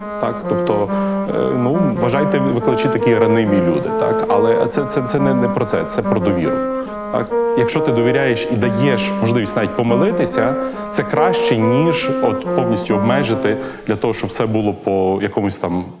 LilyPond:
\new Staff \with { instrumentName = "bassoon" } { \time 4/4 \tempo 4 = 140 gis4 f4 g4 gis4 | g8 f8 g4 a4 ais4 | f4 a4 ais4 gis4 | g4 gis4 g8 f8 c'4 |
gis4 ais4 dis2 | g2 gis4 g8 f8 | c'4 gis4 ais4 b4 | c'4 f4 g4 c4 | }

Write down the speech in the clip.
Так, тобто, е, ну вважайте викладачі такі ранимі люди, так, але це, це, це не, не про це, це про довіру. Так, якщо ти довіряєш і даєш можливість навіть помилитися, це краще ніж от повністю обмежити для того, щоб все було по якомусь там